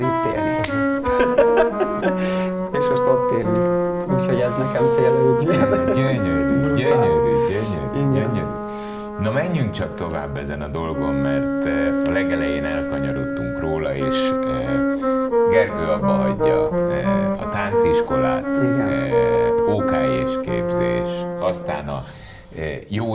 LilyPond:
\new Staff \with { instrumentName = "bassoon" } { \time 4/4 \tempo 4 = 88 e'8 dis'8 cis'8 b8 ais8 gis8 fis4 | b4 f4 fis8 gis8 ais4 | c'4 cis'4 ais4 gis4~ | gis1 |
cis'1~ | cis'8 c'4 cis'8 c'8 ais8 gis8 g8 | dis8 f8 g8 gis8 ais8 c'8 cis'4 | ais4 c'4 f2 | }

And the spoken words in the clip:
itt élni. És most ott élünk. Úgyhogy ez nekem tényleg egy ilyen... Gyönyörű, gyönyörű, gyönyörű, Igen. gyönyörű. Na menjünk csak tovább ezen a dolgon, mert eh, a legelején elkanyarodtunk róla, és eh, Gergő abba hagyja eh, a tánciskolát, Igen. eh, OK és képzés, aztán a jó